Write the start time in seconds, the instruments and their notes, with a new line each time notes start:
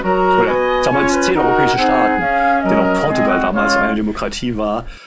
0.00 bassoon F#3, clarinet F#4, oboe A#4, flute A#5
0.46 bassoon B3, oboe D#5, flute G#5
0.90 bassoon C#4, clarinet F4, oboe C#5
1.12 oboe B4
1.33 bassoon D#4, clarinet F#4, oboe A#4, flute F#5
1.76 bassoon C4, clarinet D#4, oboe G#4
2.19 clarinet C#4, bassoon C#4, flute F5
2.60 bassoon F#3, oboe A#4, flute D#5
3.05 bassoon G#3, clarinet C4, oboe G#4
3.28 oboe F#4
3.52 bassoon C#3, clarinet G#3, oboe F4, flute C#5